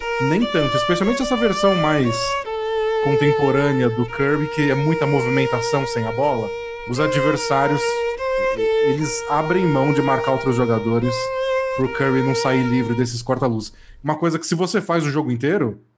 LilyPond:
\new Staff \with { instrumentName = "violin" } { \time 4/4 \tempo 4 = 147 ais'4 d''4. cis''8 d''4~ | d''4 cis''4 a'2~ | a'2 ais'2~ | ais'1~ |
ais'4 c''4 ais'2 | c''4 a'4 ais'2~ | ais'2. c''4~ | c''4 ais'2. | }